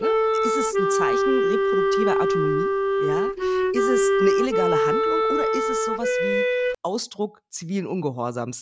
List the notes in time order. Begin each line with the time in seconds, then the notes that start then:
0.00 A4
0.72 G4
3.36 F#4
3.73 G4
4.49 A4
6.00 B4